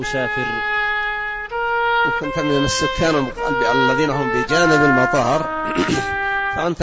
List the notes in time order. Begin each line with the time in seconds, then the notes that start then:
0.01 G#4
1.50 A#4
2.22 C5
3.36 A#4
4.11 A4
4.47 F4
5.20 D#4
5.92 G4